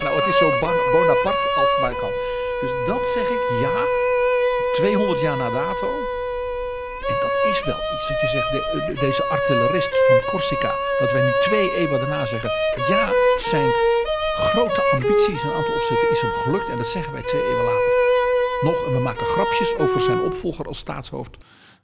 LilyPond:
\new Staff \with { instrumentName = "violin" } { \time 4/4 \tempo 4 = 94 cis''4 b'4 cis''4 b'4~ | b'1~ | b'2. cis''4 | dis''2 cis''4. c''8 |
cis''2.~ cis''8 dis''8 | cis''8 b'8 ais'4 dis''4 cis''8 gis'8 | ais'2. b'4~ | b'2 ais'4 fis'4 | }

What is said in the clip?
Nou, het is zo Bonaparte als maar kan. Dus dat zeg ik, ja, 200 jaar na dato. En dat is wel iets dat je zegt, de, deze artillerist van Corsica, dat wij nu twee eeuwen daarna zeggen, ja, zijn grote ambities een aantal opzetten is hem gelukt. En dat zeggen wij twee eeuwen later nog. En we maken grapjes over zijn opvolger als staatshoofd